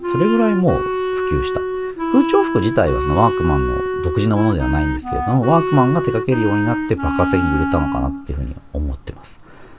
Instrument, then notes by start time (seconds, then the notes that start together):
clarinet
0.00 F4
0.64 F#4
1.96 E4
2.83 F#4
4.32 E4
4.56 D#4
5.01 B3
5.39 F#4
6.27 D#4
6.94 C#4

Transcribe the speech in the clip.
それぐらいもう普及した。空調服自体はそのワークマンの独自のものではないんですけれども、ワークマンが手掛けるようになって爆発的に売れたのかなっていうふうに思ってます。